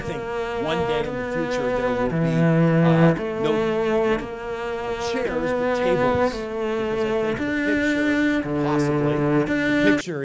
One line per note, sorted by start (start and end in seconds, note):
0.00 1.05 A#3
1.05 2.10 B3
2.11 3.16 E3
3.17 4.19 A3
4.19 5.24 A#3
5.28 6.32 B3
6.32 7.37 A3
7.38 8.43 D4
8.44 9.47 D3
9.47 10.00 D4